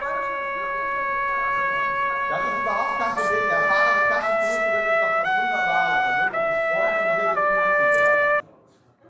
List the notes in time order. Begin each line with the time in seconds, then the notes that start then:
0.00 C#5
3.15 D5
4.22 E5
5.24 F#5
6.32 E5
7.35 D5